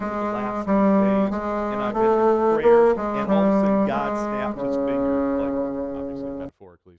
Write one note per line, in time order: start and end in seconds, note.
0.00 0.65 G#3
0.66 1.30 G3
1.30 1.93 G#3
1.93 2.58 A3
2.62 2.95 A#3
2.96 3.26 G#3
3.26 3.90 G3
3.90 4.54 G#3
4.54 6.49 C#3